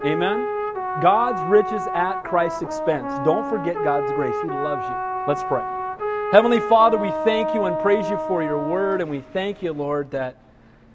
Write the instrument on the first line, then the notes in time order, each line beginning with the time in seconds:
trombone
0.00 G#4
0.74 F#4
2.24 E4
2.66 D#4
2.99 C#4
3.74 G#4
4.48 F#4
5.99 G#4
6.78 D#4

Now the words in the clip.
Amen? God's riches at Christ's expense. Don't forget God's grace. He loves you. Let's pray. Heavenly Father, we thank you and praise you for your word, and we thank you, Lord, that,